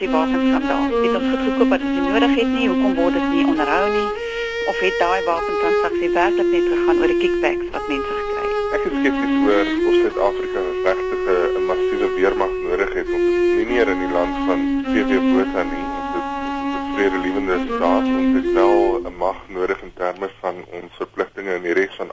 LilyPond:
\new Staff \with { instrumentName = "viola" } { \time 4/4 \tempo 4 = 101 c'4 cis'8 ais8 c'4 cis'4 | c'4 cis'4 gis'4 ais'4~ | ais'4 gis'4 f'2~ | f'4 gis'2 cis'4 |
dis'8 f'8 fis'2.~ | fis'2 f'4 cis'4~ | cis'4 c'4 cis'2~ | cis'4. c'16 ais16 c'4 f'4 | }